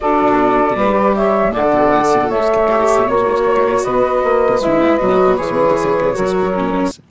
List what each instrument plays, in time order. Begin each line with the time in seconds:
0.00 bassoon D4, viola F#4, saxophone A4, flute D5
0.75 bassoon G3, viola G4, saxophone B4
1.15 saxophone C#5, flute E5
1.51 bassoon D3, viola A4, saxophone D5, flute F#5
2.28 bassoon A3, saxophone C#5, flute E5
2.69 viola G4
3.07 bassoon A#3, viola F#4, flute C#5
3.83 bassoon B3, saxophone B4, flute D#5
4.23 bassoon A#3
4.60 bassoon G#3, viola E4, flute E5
4.96 bassoon F#3, viola F#4, flute D#5
5.37 bassoon E3, viola G#4, flute C#5
6.13 bassoon F#3, viola F#4, saxophone A#4
6.53 viola C#4